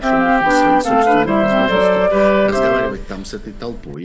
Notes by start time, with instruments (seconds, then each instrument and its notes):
0.00 clarinet C4, bassoon C4, oboe G4, flute E5
0.18 flute F5
0.40 bassoon B3, clarinet D4, flute G5
0.82 bassoon A3, clarinet C4, oboe A4, flute F5
1.05 clarinet D4, oboe B4
1.23 bassoon G3, clarinet E4, oboe C5, flute E5
1.48 clarinet C4
1.68 bassoon F#3, clarinet A4, flute D5
2.09 bassoon G3, clarinet G4, oboe B4
2.50 bassoon C3, oboe C5, flute E5